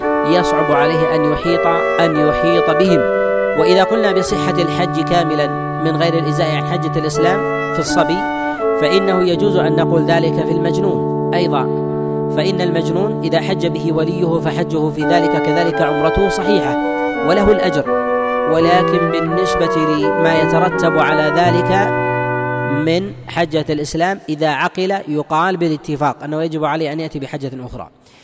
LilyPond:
<<
  \new Staff \with { instrumentName = "trumpet" } { \time 4/4 \tempo 4 = 84 d''2 e''4 d''4 | e''2 d''2~ | d''2 e''4 fis''4 | e''4 d''2.~ |
d''1~ | d''4 fis''4 g''4 fis''4~ | fis''4 d''4 cis''8 d''16 e''16 d''8 cis''8 | b'4 ais'4 b'2 | }
  \new Staff \with { instrumentName = "horn" } { \time 4/4 a'4 b'4 cis''4 d''4~ | d''4 cis''4 a'2~ | a'1~ | a'8 g'8 fis'2.~ |
fis'1~ | fis'4 a'2~ a'8 b'8 | cis''4 b'2 ais'4 | b'8 g'8 fis'2. | }
  \new Staff \with { instrumentName = "trombone" } { \time 4/4 fis'2 g'4 fis'4 | b'4 a'8 g'8 fis'2~ | fis'2 cis'4 d'4 | cis'4 a2.~ |
a1~ | a4 d'4 e'4 d'4 | cis'4 fis'4 g'4 fis'8 e'8 | d'4 cis'8 d'16 e'16 d'2 | }
  \new Staff \with { instrumentName = "tuba" } { \time 4/4 d'4 b4 ais4 b8 a8 | g4 a4 d2~ | d2 a4 d'4 | a4 d2.~ |
d1~ | d4 d'4 cis'4 d'4 | ais4 b4 e4 fis4 | g8 e8 fis4 b,2 | }
>>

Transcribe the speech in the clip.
يصعب عليه أن يحيط أن يحيط بهم. وإذا قلنا بصحة الحج كاملا من غير الإزاء عن حجة الإسلام في الصبي فإنه يجوز أن نقول ذلك في المجنون. أيضا فإن المجنون إذا حج به وليه فحجه في ذلك كذلك عمرته صحيحة وله الأجر. ولكن بالنسبة لما يترتب على ذلك من حجة الإسلام إذا عقل يقال بالاتفاق أنه يجب عليه أن يأتي بحجة أخرى.